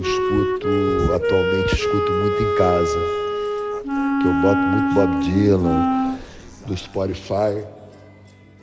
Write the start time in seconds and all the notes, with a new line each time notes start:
0.00 F#4
0.60 G#4
1.18 A#4
1.78 G#4
3.84 C#4
5.58 C4